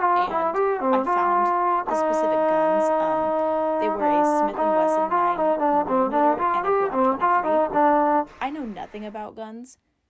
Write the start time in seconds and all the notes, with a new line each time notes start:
0.00 F4
0.29 E4
0.53 G4
0.80 C4
1.05 F4
1.89 D#4
3.98 D4
4.57 D#4
5.10 F4
5.36 D#4
5.58 D4
5.87 C4
6.10 D4
6.37 F4
6.63 G4
6.91 C4
7.20 F4
7.43 D#4
7.73 D4